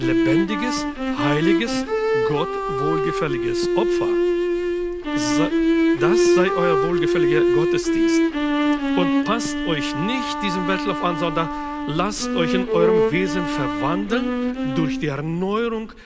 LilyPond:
\new Staff \with { instrumentName = "viola" } { \time 4/4 \tempo 4 = 128 e'4 d'4 c'8 d'8 e'8 c'8 | a'4 g'2 f'4~ | f'2~ f'8. d'4 e'16~ | e'8. f'4 g'4 f'4~ f'16~ |
f'8. e'4 d'4 cis'4 d'16~ | d'1~ | d'2 b4 a4 | d'2 b4 c'4 | }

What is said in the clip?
lebendiges, heiliges, Gott wohlgefälliges Opfer. Das sei euer wohlgefälliger Gottesdienst. Und passt euch nicht diesem Weltlauf an, sondern lasst euch in eurem Wesen verwandeln durch die Erneuerung